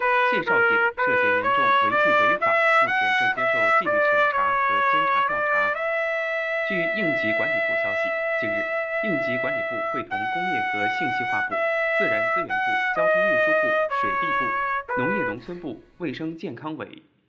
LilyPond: \new Staff \with { instrumentName = "trumpet" } { \time 4/4 \tempo 4 = 125 b'4 ais'4 b'4 cis''4 | d''4 e''4 fis''4 e''4 | d''4 cis''2 d''4 | e''1~ |
e''1~ | e''4 fis''2. | e''2 fis''4 dis''4~ | dis''4 cis''2 b'4 | }